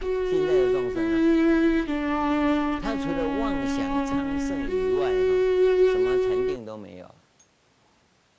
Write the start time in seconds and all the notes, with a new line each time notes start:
0.01 F#4
0.95 E4
1.87 D4
2.82 C#4
4.67 F#4